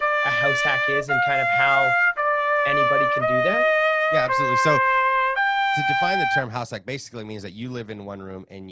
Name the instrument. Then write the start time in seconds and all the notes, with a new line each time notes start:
trumpet
0.00 D5
1.08 F5
2.16 D5
3.20 D#5
4.28 C5
5.35 G5